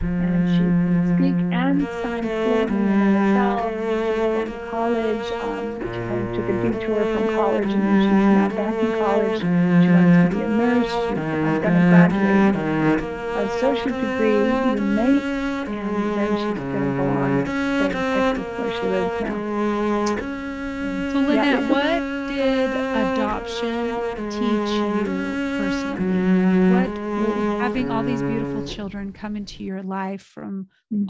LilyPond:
\new Staff \with { instrumentName = "cello" } { \time 4/4 \tempo 4 = 67 f2 ais8 a8 g4 | a4 ais4. ais,4 a8~ | a8 g4 a4 f4 ais8~ | ais8 dis8 f8 g8 dis8 ais4 c'8~ |
c'8 cis'4 gis4 cis4 cis'8 | c'8 ais4 gis4 cis'4.~ | cis'4 c'4 ais4 gis4 | cis'4 fis4 gis4 cis4 | }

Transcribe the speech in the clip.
and she can speak and sign fluently in ASL she's going to college. Um, she kind of took a detour from college and then she's now back in college. She wants to be a nurse. She's uh, going to graduate with her associate degree in May. And then she's going to go on and there in Texas where she lives now. So, Lynette, yeah, what did adoption teach you personally? What Ooh. having all these beautiful children come into your life from mm-hmm.